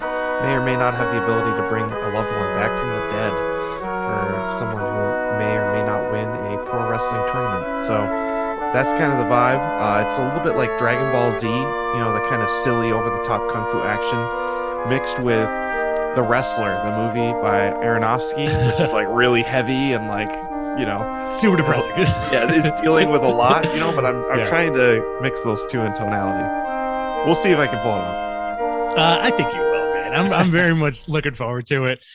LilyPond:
<<
  \new Staff \with { instrumentName = "flute" } { \time 4/4 \tempo 4 = 63 b'4 cis''4 dis''4 cis''4~ | cis''4 b'2 dis''4 | e''4 fis''16 f''4.~ f''16 e''4 | d''1 |
dis''4 f''2 g''4~ | g''2. f''4~ | f''8 dis''2~ dis''8 g''4~ | g''4 f''2 g''4 | }
  \new Staff \with { instrumentName = "oboe" } { \time 4/4 fis'2 b'2 | ais'4 fis'2 b'4~ | b'8 a'4. b'4 cis''4 | d''2 ais'4. gis'8 |
g'4 c''4 ais'2~ | ais'2 c''2 | ais'1 | c''2 ais'2 | }
  \new Staff \with { instrumentName = "trombone" } { \time 4/4 dis'4 cis'4 gis'2 | fis'8 e'8 dis'2 fis'4 | e'4 d'2 a'8 g'8 | f'1 |
dis'2 d'4 dis'4~ | dis'1 | d'4 g'2 dis'4~ | dis'2 d'4 ais4 | }
  \new Staff \with { instrumentName = "bassoon" } { \time 4/4 b4 ais4 gis8 fis8 e4 | fis4 b,2 b4 | cis'4 d'4 gis4 a4 | ais2. b4 |
c'8 ais8 gis4 ais4 dis4~ | dis4 dis'8 d'8 c'8 ais8 gis4 | ais4 dis2 dis'8 d'8 | c'8 ais8 gis4 ais4 dis4 | }
>>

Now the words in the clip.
may or may not have the ability to bring a loved one back from the dead for someone who may or may not win a pro wrestling tournament. So that's kind of the vibe. Uh, it's a little bit like Dragon Ball Z, you know, the kind of silly, over the top kung fu action mixed with The Wrestler, the movie by Aronofsky, which is like really heavy and like, you know, Super depressing. yeah, is dealing with a lot, you know, but I'm I'm Yeah. trying to mix those two in tonality. We'll see if I can pull it off. Uh, I think you will, man. I'm I'm very much looking forward to it.